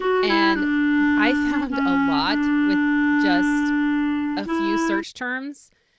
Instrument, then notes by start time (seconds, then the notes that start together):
clarinet
0.00 F#4
0.28 E4
0.55 D4
1.69 C#4
2.25 D4
4.45 E4